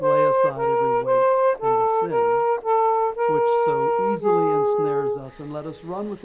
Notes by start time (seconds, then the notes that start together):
0.00 C5
0.55 A#4
1.04 C5
1.58 A4
2.08 A#4
2.62 A4
3.15 A#4
4.19 G#4